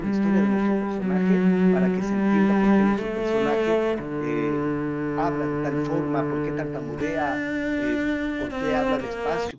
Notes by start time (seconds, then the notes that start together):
0.02 G3
1.00 F#3
2.00 G3
2.97 A3
3.98 D3
7.00 D4
8.50 C4
9.00 A#3